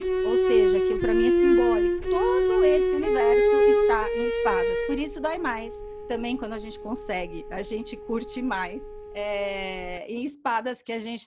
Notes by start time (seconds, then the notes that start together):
0.00 F#4
1.00 F4
2.03 F#4
3.02 G#4
4.00 A#4
5.00 G#4